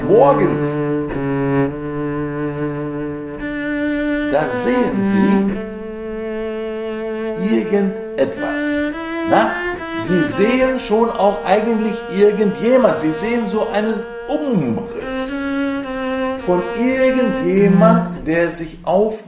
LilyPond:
\new Staff \with { instrumentName = "cello" } { \time 4/4 \tempo 4 = 106 d2 cis4 d4~ | d2 d'4.~ d'16 b16~ | b8. g4 a2~ a16~ | a2~ a8. d'4 e'16~ |
e'8. f'8 e'8 d'8 c'8 ais4~ ais16~ | ais1~ | ais2~ ais8 c'8 cis'4 | c'4 ais4 c'4 f4 | }